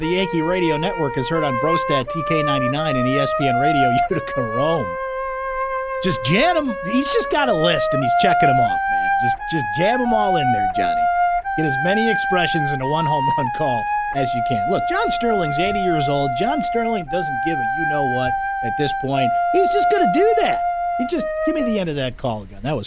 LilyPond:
\new Staff \with { instrumentName = "flute" } { \time 4/4 \tempo 4 = 88 ais'2 c''4 d''4 | dis''4 f''4 cis''4 c''4~ | c''4.~ c''16 cis''4 dis''4 f''16~ | f''8. g''4 gis''4 fis''4 f''16~ |
f''8. g''2 ais''4 gis''16~ | gis''8. f''2.~ f''16~ | f''4 g''2. | f''2. dis''4 | }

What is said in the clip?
the Yankee Radio Network is heard on Brostat TK99 and ESPN Radio Utica Rome. Just jam him. He's just got a list and he's checking them off, man. Just just jam them all in there, Johnny. Get as many expressions in a one home run call as you can. Look, John Sterling's 80 years old. John Sterling doesn't give a you know what at this point. He's just going to do that. He just give me the end of that call again. That was